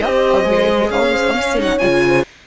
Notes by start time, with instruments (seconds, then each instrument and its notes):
0.00 cello C4, viola G4, horn C5, violin D#5
0.44 cello G#3, viola G#4
0.89 cello C#4, horn C#5, violin F5
1.11 horn C5
1.34 viola C#4, horn C#5
1.56 viola D#4, violin F#5
1.78 cello C#3, viola F4, violin G#5
2.06 horn C5